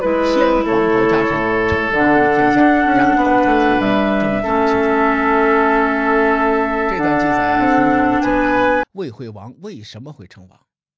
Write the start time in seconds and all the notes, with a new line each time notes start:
0.00 G#3 E4 B4
0.64 A3 A4 C#5
1.28 A2
1.91 D3 D4 F#5
2.53 D4
2.85 C#4
3.16 B3 B4
3.45 A3
3.79 G3 E5
4.43 A3 C#4 A4
6.96 D4 F#5
7.58 C4
8.21 B3 B4 G#5